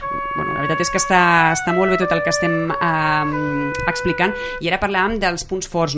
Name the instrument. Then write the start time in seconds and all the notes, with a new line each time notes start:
trumpet
0.00 C#5
1.35 F#5
1.68 E5
2.01 D5
2.68 C#5
3.31 B4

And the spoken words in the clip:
bueno, la veritat és que està, està molt bé tot el que estem eh, explicant i ara parlàvem dels punts forts